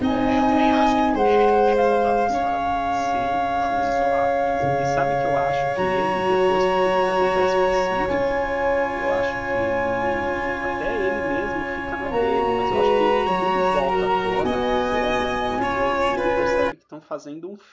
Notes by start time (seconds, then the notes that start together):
0.00 C4 D#4 D#5 G#5
1.14 G#3 G#4 C5 F#5
1.76 F5
2.29 C#4 C#5
4.62 C#3
5.76 F#3 F#4 A#5
8.07 C#4 F4 G#5
12.11 A#3 F#4 A#5
12.70 G#3 B4
13.26 F#3 C#5
13.88 A#4
14.42 B3 D#5 G#5
15.57 C#4 F4 C#5
16.17 B4